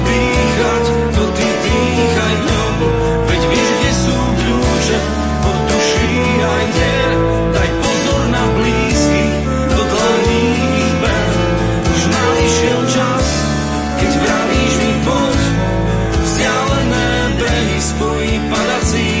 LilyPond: \new Staff \with { instrumentName = "bassoon" } { \time 4/4 \tempo 4 = 108 b4 ais4 fis4 b8 ais8 | gis4 ais4 b4 fis4 | b,4 gis4 a4 b4 | e2. a4 |
d'4 c'4 ais4 c'4 | f2 ais4 c'4 | gis4 cis'4 c'4 cis'4 | fis4 gis4 cis2 | }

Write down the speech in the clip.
dýchať, to ty dýchaj ňom. Veď vieš, kde sú kľúče, od duší aj dier. Daj pozor na blízky, do dlaní prišiel čas, keď vravíš mi poď. Vzdialené brehy spojí padací